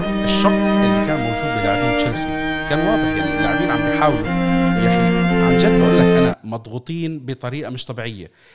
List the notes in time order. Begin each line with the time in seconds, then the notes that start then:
0.00 G3 D#4 A#4 D#5
1.07 A#3 F5
1.60 D4
2.11 D#3 D#4 G5
3.19 D4
4.23 F3 C4 F5
4.75 A#3
5.28 C4 A4
5.79 D#5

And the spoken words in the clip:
الشك اللي كان موجود بلاعبين تشيلسي كان واضح يعني اللاعبين عم بيحاولوا. ويا أخي عن جد بقول لك أنا مضغوطين بطريقة مش طبيعية.